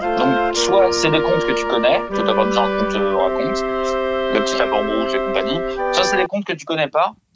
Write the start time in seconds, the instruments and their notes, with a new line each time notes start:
0.00 bassoon A3, clarinet F4, oboe C5, flute F5
0.54 bassoon A#3, oboe A#4, flute D5
2.08 bassoon G3, clarinet G4, oboe B4
3.14 bassoon C4, oboe C5, flute E5
5.75 bassoon B3, oboe D5, flute G5